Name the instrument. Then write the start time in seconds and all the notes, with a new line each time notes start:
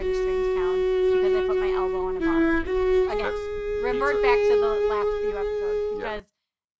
viola
0.00 F#4
2.20 E4
2.66 F#4
3.08 G#4